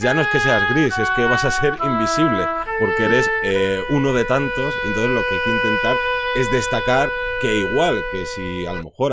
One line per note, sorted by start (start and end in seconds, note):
0.01 0.89 G#4
0.89 1.77 F#4
1.78 2.66 E4
2.66 3.53 A4
3.53 8.83 B4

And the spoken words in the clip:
ya no es que seas gris, es que vas a ser invisible, porque eres eh, uno de tantos, y entonces lo que hay que intentar es destacar que igual que si a lo mejor